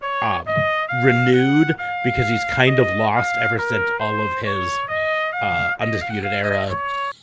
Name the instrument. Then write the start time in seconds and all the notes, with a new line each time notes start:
trumpet
0.01 C#5
0.46 D#5
0.88 F5
1.33 F#5
1.78 F5
2.65 D#5
3.15 F5
3.58 A#4
3.99 C5
4.44 C#5
4.88 D#5
5.32 F5
5.80 D#5
6.00 F5
6.09 F#5
6.23 F5
6.43 D#5
6.69 C#5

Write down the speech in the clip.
um, renewed because he's kind of lost ever since all of his uh, Undisputed Era